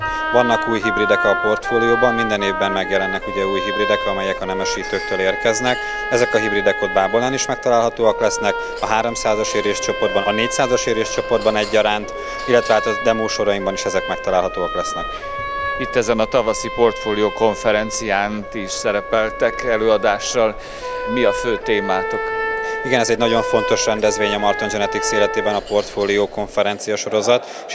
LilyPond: \new Staff \with { instrumentName = "oboe" } { \time 4/4 \tempo 4 = 75 dis'4 f'4 g'4 dis'8 gis'8 | c''4. ais'8 gis'2~ | gis'2 ais'4 c''4~ | c''2. cis''4~ |
cis''4 c''4 dis''4 cis''4 | c''2. cis''4~ | cis''2 b'4 a'4~ | a'4 b'4 a'8 gis'8 a'4 | }